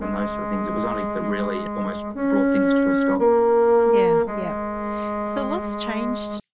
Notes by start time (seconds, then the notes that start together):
0.00 G#3
2.14 C#4
3.19 A#3
4.26 G#3